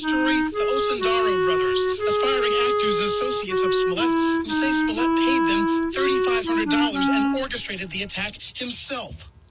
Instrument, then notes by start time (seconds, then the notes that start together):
clarinet
0.00 D#4
0.51 G#4
0.97 F#4
1.96 G#4
3.47 F#4
3.95 E4
4.45 D#4
4.94 E4
5.92 F#4
6.43 E4
6.64 D4
6.90 C#4